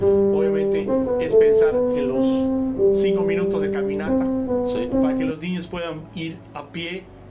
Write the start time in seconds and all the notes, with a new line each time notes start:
0.00 G3
0.87 C4
1.06 B3
1.30 A3
1.70 B3
2.12 C4
2.77 G3
4.06 C4
4.47 B3
4.91 C4